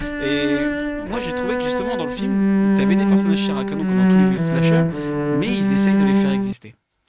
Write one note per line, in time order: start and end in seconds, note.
0.00 1.06 D4
1.11 2.16 B3
2.16 3.80 G3
3.80 4.34 F#3
4.36 4.91 E3
4.91 5.45 D3
5.45 6.53 G3